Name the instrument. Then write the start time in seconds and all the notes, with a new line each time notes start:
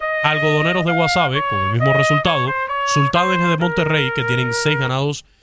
trumpet
0.00 D#5
0.86 F5
1.33 C#5
1.79 D#5
2.24 C#5
2.47 C5
2.68 C#5
3.14 C5
3.59 A#4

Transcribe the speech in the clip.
Algodoneros de Guasave con el mismo resultado, Sultanes de Monterrey que tienen 6 ganados,